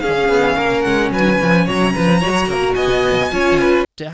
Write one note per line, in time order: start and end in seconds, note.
0.00 0.28 C#4
0.00 2.21 C#4
0.00 0.56 G#4
0.00 0.82 F5
0.28 0.56 B3
0.56 0.85 A#3
0.56 1.11 A#4
0.82 1.11 G#3
0.82 1.09 F#5
1.11 1.38 F#3
1.11 1.65 B4
1.11 1.68 G#5
1.41 1.67 F3
1.65 1.94 F#3
1.65 1.93 C#5
1.65 2.74 A#5
1.93 2.23 F3
1.93 2.20 B4
2.20 2.46 F#3
2.20 3.31 F#4
2.20 2.47 C#5
2.46 2.74 A#3
2.46 2.75 A#4
2.74 3.31 B3
2.74 3.30 D#5
2.74 3.84 G#5
3.31 3.85 C#4
3.31 3.85 F4
3.31 3.59 C#5
3.59 3.85 B4